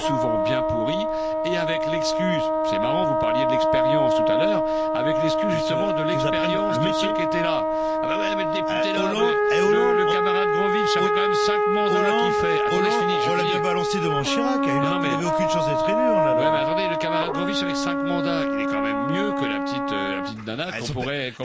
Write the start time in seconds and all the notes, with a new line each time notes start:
0.00 D#4
9.17 G#4
14.24 C#4
15.23 D#4
17.31 C#4